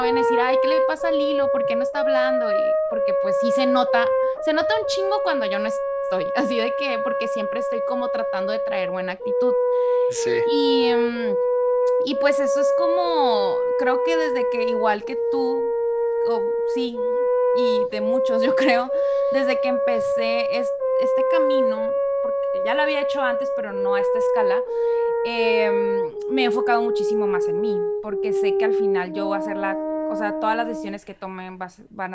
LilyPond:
\new Staff \with { instrumentName = "horn" } { \time 4/4 \tempo 4 = 62 ais'8 c''8 cis''4 dis''4 cis''4 | c''8 dis''8 cis''2.~ | cis''4. b'4 ais'4 b'8~ | b'8 cis''4 b'2 ais'8~ |
ais'4. b'4 c''4 cis''8~ | cis''4. c''4 cis''4.~ | cis''8 b'4 ais'4. gis'4~ | gis'4 g'4 dis'2 | }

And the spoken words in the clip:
vayan a decir, ay, ¿qué le pasa a Lilo? ¿Por qué no está hablando? Y porque pues sí se nota, se nota un chingo cuando yo no estoy así de que, porque siempre estoy como tratando de traer buena actitud. Sí. Y, mm, y pues eso es como, creo que desde que igual que tú, o sí, y de muchos yo creo, desde que empecé este camino, porque ya lo había hecho antes, pero no a esta escala, em, me he enfocado muchísimo más en mí, porque sé que al final yo voy a hacer la, o sea, todas las decisiones que tomen van